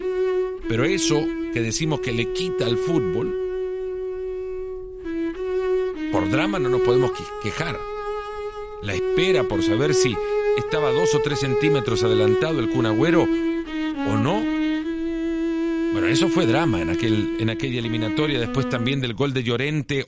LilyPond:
\new Staff \with { instrumentName = "viola" } { \time 4/4 \tempo 4 = 101 fis'4 e'2 fis'4~ | fis'1~ | fis'8 e'8 fis'4 dis'4 fis'4 | gis'2. fis'4 |
e'8 fis'8 gis'4 a'4 gis'4 | fis'4 e'2 dis'8 cis'8 | dis'4 e'2.~ | e'2 dis'4 b4 | }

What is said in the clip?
Pero eso que decimos que le quita al fútbol, por drama no nos podemos quejar. La espera por saber si estaba dos o tres centímetros adelantado el cunagüero o no, bueno, eso fue drama en, aquel, en aquella eliminatoria, después también del gol de Llorente,